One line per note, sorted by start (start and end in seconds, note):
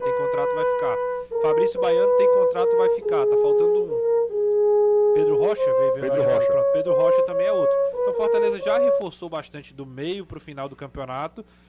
0.00 1.28 B4
1.31 1.74 A#4
1.75 2.55 B4
2.55 2.98 A#4
3.01 3.87 G#4
3.87 4.29 A#4
4.29 5.56 G#4
5.56 5.99 C5
5.99 6.85 C#5
6.85 7.27 C5
7.27 7.91 C#5
7.93 8.13 B4
8.13 8.56 A#4
8.59 9.01 C#5